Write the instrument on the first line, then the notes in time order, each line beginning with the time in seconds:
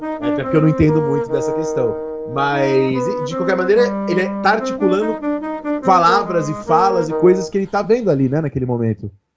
bassoon
0.00 D#4
0.20 D4
0.42 C4
0.86 A#3
1.27 D#3
2.51 D#4
2.92 B3
3.29 C4
3.75 G3
4.59 C4
4.78 D4
5.00 D#4
5.21 D4
5.41 D#4
5.63 D4
5.81 C4
6.05 A#3
6.23 G#3
6.65 A#3
7.08 D#3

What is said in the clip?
É, até porque eu não entendo muito dessa questão. Mas, de qualquer maneira, ele está articulando palavras e falas e coisas que ele está vendo ali, né, naquele momento.